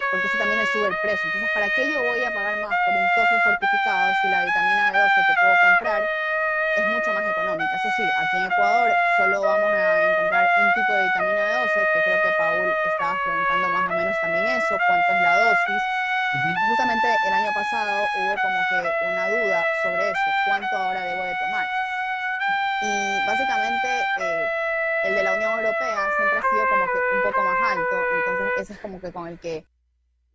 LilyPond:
\new Staff \with { instrumentName = "trumpet" } { \time 4/4 \tempo 4 = 67 cis''4 dis''2 f''4 | g''4 gis''8 g''8 f''8 dis''4.~ | dis''8 fis''4 f''4 dis''4 f''8 | fis''8 dis''2 cis''4 e''8~ |
e''8 f''4 fis''4 a''4 gis''8~ | gis''8 fis''8 e''4. g''8 fis''4~ | fis''4 g''2 e''4~ | e''4 d''8 c''8 b'8 c''8 b'4 | }